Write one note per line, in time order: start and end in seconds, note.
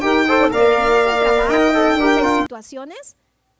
0.00 0.51 D#4
0.00 0.26 G4
0.00 0.27 A#4
0.00 0.49 G5
0.27 0.50 A4
0.27 0.51 C5
0.50 1.48 A#3
0.50 1.72 A#4
0.50 1.47 D5
0.50 1.49 F5
1.47 1.96 D#4
1.47 1.95 D#5
1.47 2.46 G5
1.74 1.98 A4
1.96 2.45 D4
1.96 2.22 G4
1.96 2.45 A#4
2.22 2.46 F4